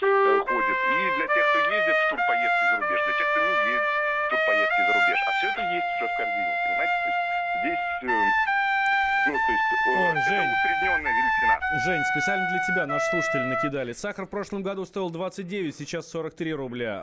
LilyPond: \new Staff \with { instrumentName = "trumpet" } { \time 4/4 \tempo 4 = 140 g'4 c''2 d''4 | dis''4 f''4. d''4.~ | d''2 dis''4 f''4 | g''4 f''2.~ |
f''2~ f''8. a''4 g''16~ | g''4.~ g''16 a''2 g''16~ | g''4.~ g''16 a''4~ a''16 fis''4~ | fis''2 e''2 | }